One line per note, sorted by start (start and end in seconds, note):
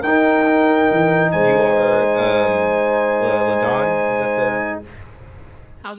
0.00 0.90 D#4
0.00 4.84 D#4
0.00 1.30 A#4
0.00 1.31 G5
0.91 1.33 E3
1.31 4.81 G#3
1.31 4.79 C5
1.31 4.79 G#5